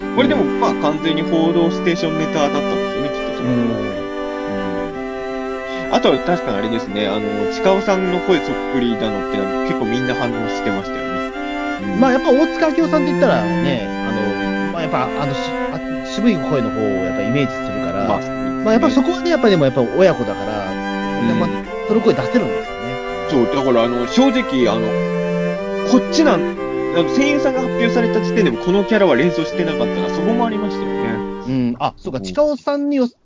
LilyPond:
<<
  \new Staff \with { instrumentName = "violin" } { \time 4/4 \tempo 4 = 61 g'4 d''2.~ | d''4 e''2 f''4~ | f''4 e''4 g''8 f''8 e''8 f''8 | g''4 a''4 g''4 f''4 |
e''2.~ e''8 f''8 | g''2 f''2 | e''4 d''2 c''4~ | c''4 d''2 ais'4 | }
  \new Staff \with { instrumentName = "violin" } { \time 4/4 d'2 g'4. fis'8 | g'2. a'4 | g'1 | c''2 b'4 c''4 |
g'1~ | g'4 b'4 c''4 d''4~ | d''8 c''4. b'4 g'4 | a'4 ais'4 a'4 g'4 | }
  \new Staff \with { instrumentName = "viola" } { \time 4/4 b4 a4 b4 c'4 | d'4 c'2. | d'4 c'4 d'4 c'8 d'8 | e'4 f'8 e'8 d'4 c'4~ |
c'1 | d'2 a'4 g'4~ | g'8 a'16 ais'16 a'4 g'8 f'8 e'4 | f'2 d'2 | }
  \new Staff \with { instrumentName = "cello" } { \time 4/4 g4 fis4 g4 a4 | b4 c'4 b4 a4 | b4 c'4 b4 c'4~ | c'4 f4 g4 a8 b8 |
c'4 c2 c'4 | b4 g4 a4 b4 | c'4 f4 g4 c4 | f4 ais4 fis4 g4 | }
>>